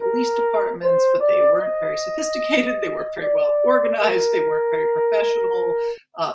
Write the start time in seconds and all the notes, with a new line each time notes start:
0.00 A#4
0.81 C5
1.20 D5
1.59 D#5
3.20 D5
4.00 A#4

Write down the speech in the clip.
police departments, but they weren't very sophisticated. They weren't very well organized. They weren't very professional. Uh,